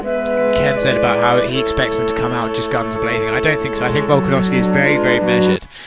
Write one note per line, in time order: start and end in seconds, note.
0.00 1.48 G#3
0.00 0.77 B3
0.00 1.51 B4
0.00 0.75 E5
0.75 4.46 E4
0.75 1.49 D5
1.52 3.72 A3
1.52 4.82 A4
1.52 4.83 C#5
3.72 4.09 G#3
4.11 4.85 F#3
4.46 5.56 D4
4.82 5.21 G#3
4.82 5.19 F4
4.82 5.56 B4
5.21 5.56 F#3
5.21 5.56 F#4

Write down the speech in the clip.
Ken said about how he expects them to come out just guns a blazing. I don't think so. I think Volkanovski is very, very measured.